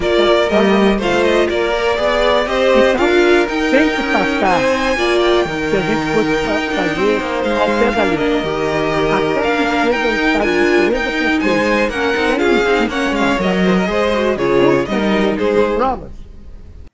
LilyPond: <<
  \new Staff \with { instrumentName = "violin" } { \time 4/4 \tempo 4 = 121 d''4 dis''4 f''8 dis''8 d''4~ | d''4 dis''4 f''4 g''4~ | g''4 gis''4. g''4.~ | g''2. f''4~ |
f''8 dis''2~ dis''8 f''4 | g''4 gis''4 g''4 gis''4 | fis''4 f''4 fis''8 f''8 dis''4~ | dis''4 cis''4 dis''4 c''4 | }
  \new Staff \with { instrumentName = "violin" } { \time 4/4 ais'2 c''4 ais'4 | d''4 c''4 ais'2~ | ais'4 c''4 d''4 ais'4~ | ais'2 c''2 |
ais'1~ | ais'2. c''4 | ais'4 gis'4 cis''4. c''16 ais'16 | c''4 gis'4 ais'4 gis'4 | }
  \new Staff \with { instrumentName = "viola" } { \time 4/4 f'4 g'4 f'4. ais'8 | gis'4 g'4 f'4 dis'4~ | dis'2 f'4 dis'4~ | dis'1 |
d'4 g'2 d'4 | dis'4 f'4 dis'2 | cis'8 dis'8 f'8 dis'8 cis'4 ais'4 | gis'8 fis'8 f'4 dis'2 | }
  \new Staff \with { instrumentName = "cello" } { \time 4/4 ais4 g4 a4 ais4 | b4 c'4 d'4 dis'4 | cis'4 c'4 ais4 dis4~ | dis4 dis'8 d'8 c'8 ais8 gis4 |
ais4 dis2 ais4 | dis'4 d'4 dis'4 gis4 | ais8 c'8 cis'8 c'8 ais8 gis8 fis4 | gis4 cis4 g4 gis4 | }
>>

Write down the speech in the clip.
estão fora da matéria. Então, tem que passar se a gente fosse fa fazer ao pé da letra. Até que chegue ao estado de pureza perfeita, tem o espírito que passar por, constantemente por provas?